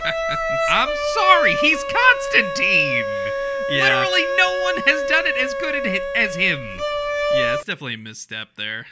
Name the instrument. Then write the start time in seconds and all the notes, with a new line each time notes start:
violin
0.00 E5
0.85 D5
1.71 C#5
6.78 D5